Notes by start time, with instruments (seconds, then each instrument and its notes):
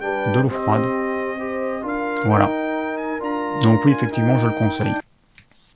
0.00 tuba G3, trombone D4, horn B4, trumpet G5
0.46 tuba C4, trombone C4, horn G4, trumpet D#5
1.38 trombone G4, horn C5
1.81 tuba D4, trombone F4, horn A#4, trumpet F5
2.28 tuba D#4, trombone D#4, trumpet G5
2.97 trumpet G#5
3.20 tuba D4, trombone F4, trumpet A#5
3.89 trumpet G#5
4.10 trombone D#4, tuba D#4, trumpet G5
4.83 trombone D4